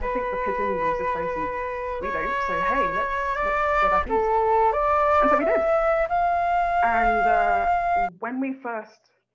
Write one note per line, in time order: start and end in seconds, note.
0.01 2.02 B4
2.02 3.36 C#5
3.36 4.03 D5
4.08 4.72 A4
4.72 5.39 D5
5.40 6.07 E5
6.09 8.09 F5